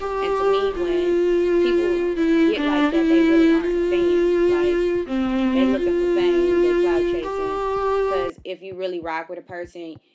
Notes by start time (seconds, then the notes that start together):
0.00 G4
0.76 F4
2.17 E4
2.57 D4
2.92 E4
3.61 F4
5.06 C4
5.77 F4
7.23 G4